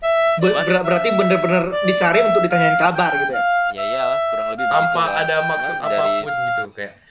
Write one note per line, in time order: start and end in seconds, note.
0.02 0.40 E5
0.40 0.82 D5
0.83 1.66 E5
1.70 2.10 D5
2.10 2.49 E5
2.49 2.90 F5
2.94 3.32 G5
3.32 3.73 F5
3.76 4.56 E5
4.56 4.98 F5
5.03 5.82 G5
5.82 6.24 E5
6.25 6.65 F5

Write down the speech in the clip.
Ber- berarti bener-bener dicari untuk ditanyain kabar gitu ya ya iyalah kurang lebih tanpa ada Cuman maksud dari- apa pun gitu kayak